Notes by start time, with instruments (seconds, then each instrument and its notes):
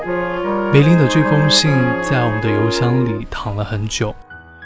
0.00 bassoon F3, clarinet F4, oboe G#4, flute C#5
0.43 bassoon G3, oboe A#4
0.81 bassoon G#3, clarinet D#4, oboe G#4, flute C5
1.22 bassoon G3
1.61 bassoon F3, clarinet C#4, flute C#5
2.00 clarinet D#4
2.41 bassoon C#3, clarinet F4, flute A#4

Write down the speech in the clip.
梅林的这封信在我们的邮箱里躺了很久，